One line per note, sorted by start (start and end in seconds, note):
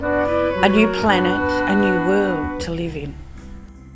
0.00 0.54 B3
0.00 0.26 D4
0.00 0.27 F#4
0.00 0.50 D5
0.26 0.53 E4
0.26 0.80 B4
0.50 1.06 F#3
0.50 1.05 F#4
0.50 1.04 C#5
0.80 1.07 A#4
1.05 2.67 B3
1.05 2.66 D4
1.05 2.69 F#4
1.05 2.68 B4